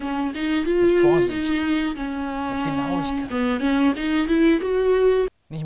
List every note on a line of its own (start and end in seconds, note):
0.00 0.33 C#4
0.34 0.65 D#4
0.65 1.29 F4
1.29 1.95 D#4
1.95 3.27 C#4
3.30 3.60 B3
3.60 3.93 C#4
3.96 4.27 D#4
4.27 4.60 E4
4.60 5.26 F#4